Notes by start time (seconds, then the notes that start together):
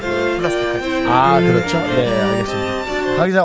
0.00 A3 F4 C5 F5
0.39 A#3 D5 G5
0.79 C4 E4 C5
1.03 A#4
1.21 F3 F4 A4 F5
1.62 A#3 D4 A#4
1.86 A3 C5
2.03 G3 G4 D5 A#5
2.44 C4 D#5 A5
2.85 D4 F#4 D5
3.03 C5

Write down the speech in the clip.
그 플라스틱 칼 주시죠. 아, 그렇죠. 네, 알겠습니다. 하기자